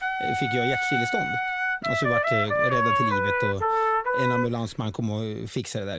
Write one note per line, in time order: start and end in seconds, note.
0.00 1.80 F#5
1.82 2.04 E5
2.04 2.23 D5
2.23 2.46 E5
2.49 2.70 D5
2.70 3.10 C#5
3.10 3.55 B4
3.60 4.05 A4
4.05 4.50 B4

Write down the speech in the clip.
eh, fick jag hjärtstillestånd. Och så vart jag räddad till livet och en ambulansman kom och fixade det där.